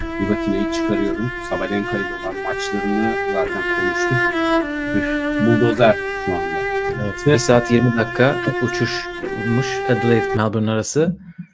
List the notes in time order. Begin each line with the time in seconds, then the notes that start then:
0.00 E4
1.14 F4
2.31 G4
3.48 F4
4.32 E4
4.61 D4
5.77 G4
6.92 F4
9.25 G4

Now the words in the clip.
Rybakina'yı çıkarıyorum. Sabalenka ile olan maçlarını zaten konuştuk. Üf, buldozer şu anda. Evet, 1 saat 20 dakika uçuşmuş Adelaide Melbourne arası.